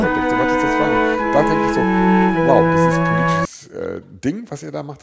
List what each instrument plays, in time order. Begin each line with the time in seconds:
0.00 cello B3, clarinet D#4, flute B4, trumpet F#5
0.60 cello A3
1.17 cello G#3, clarinet E4, trumpet G#5
1.73 cello F#3, flute A4
2.33 cello E3, flute B4
2.90 flute C#5